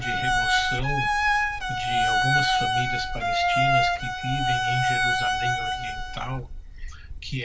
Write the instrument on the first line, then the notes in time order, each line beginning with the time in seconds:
violin
0.00 F#5
0.83 G#5
1.60 F#5
3.20 F5
3.99 F#5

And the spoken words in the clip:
de remoção de algumas famílias palestinas que vivem em Jerusalém Oriental, que